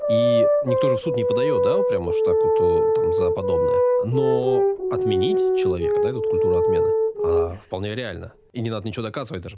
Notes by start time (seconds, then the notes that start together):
0.00 D5
0.66 C5
1.03 B4
2.04 A4
3.39 B4
4.11 A4
4.42 G4
4.78 F#4
5.78 G#4
6.12 A4
7.15 G#4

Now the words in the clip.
И никто же в суд не подает, да, прямо уж так вот э, там за подобное. Но отменить человека, да, тут культура отмены, а вполне реально. И не надо ничего доказывать даже.